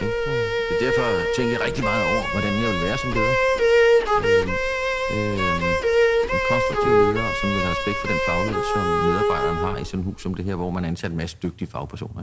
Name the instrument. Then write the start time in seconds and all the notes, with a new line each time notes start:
viola
0.00 A#4
1.82 C5
2.23 C#5
3.15 C5
3.58 A#4
4.06 G#4
4.23 A#4
4.47 C5
5.37 C#5
5.60 C5
5.83 A#4
6.28 C5
6.73 G#4
7.15 C#5
8.05 C5
8.51 G#4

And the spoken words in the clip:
Ikke? Mm. Så derfor tænker jeg rigtig meget over, hvordan jeg vil være som leder. Øhm, øhm, en konstruktiv leder, som vil have respekt for den faglighed, som medarbejderen har i sådan et hus som det her, hvor man ansætter en masse dygtige fagpersoner.